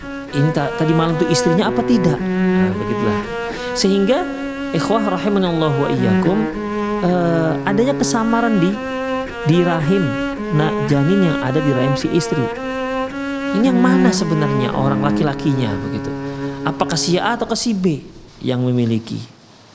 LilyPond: \new Staff \with { instrumentName = "cello" } { \time 4/4 \tempo 4 = 110 cis'8 b8 ais4 b4 b,4 | fis4 gis4 ais8 b8 cis'4~ | cis'2 ais4 fis8 dis8 | gis4 cis2 cis'4 |
c'4 ais8 c'8 cis'4 gis4 | cis'4 c'4 ais4 c'4 | cis'4 fis4 gis4 gis,4 | cis1 | }